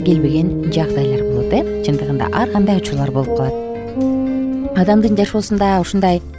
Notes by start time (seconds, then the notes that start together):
0.00 D#3
0.68 G#3
3.26 A#3
3.95 C4
4.61 C#4